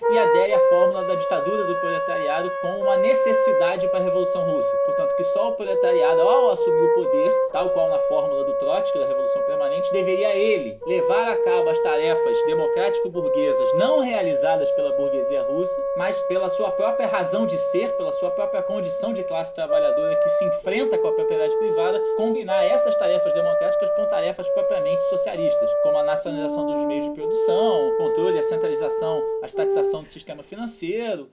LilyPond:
\new Staff \with { instrumentName = "horn" } { \time 4/4 \tempo 4 = 64 ais'8 c''8 cis''2 c''4 | cis''2 b'4 ais'8 c''8 | cis''2.~ cis''8 b'8 | ais'2 c''4 cis''4~ |
cis''1~ | cis''4 d''4 a'2 | d''2 cis''4 d''4 | d'4 a'2~ a'8 g'8 | }